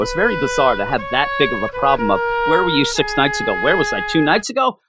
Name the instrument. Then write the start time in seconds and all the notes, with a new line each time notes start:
oboe
0.00 B4
0.97 C#5
1.73 B4
1.97 A#4
2.94 G#4